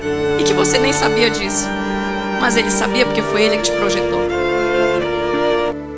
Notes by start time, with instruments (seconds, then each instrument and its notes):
0.00 cello D3, viola D4, violin A4 F#5
1.42 cello G3, violin A#4 G5
2.88 viola G4, violin D5
3.23 cello A3
3.58 cello A#3, viola F4
4.28 cello A3, violin C5 F5
4.99 cello A#3, violin A#4 D5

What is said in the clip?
e que você nem sabia disso. Mas ele sabia porque foi ele que te projetou.